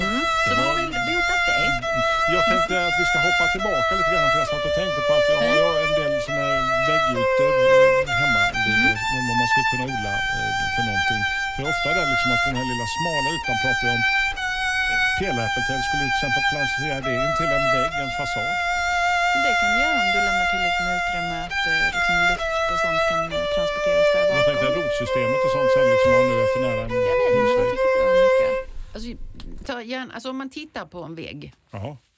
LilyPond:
\new Staff \with { instrumentName = "violin" } { \time 4/4 \tempo 4 = 67 e''4 f''4 e''4 f''4 | e''4 d''2 e''4 | c''4 f''8 g''8 a''4 g''4~ | g''4 f''4 ais''4 g''4 |
fis''4 g''2 e''4 | f''1 | g''8 f''8 e''4 d''2 | c''2 b'4 c''4 | }